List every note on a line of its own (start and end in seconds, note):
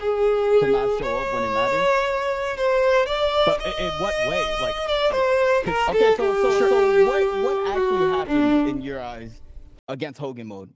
0.00 1.02 G#4
1.02 2.57 C#5
2.57 3.06 C5
3.06 3.58 D5
3.59 4.87 D#5
4.87 5.11 D5
5.11 5.63 C5
5.66 5.92 A#4
5.92 6.18 A4
6.19 7.73 G4
7.73 8.25 F#4
8.27 8.79 D4